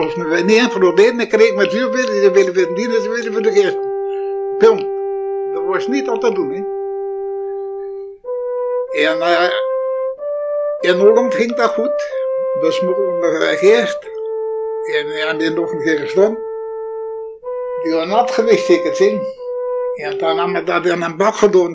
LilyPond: \new Staff \with { instrumentName = "horn" } { \time 4/4 \tempo 4 = 93 ais'2 c''2 | b'4 g'2.~ | g'1~ | g'8. b'4 c''2 d''16~ |
d''8. c''4 d''4 c''4~ c''16~ | c''8. d''4 a'2~ a'16~ | a'2. b'4 | c''2 b'4 g'4 | }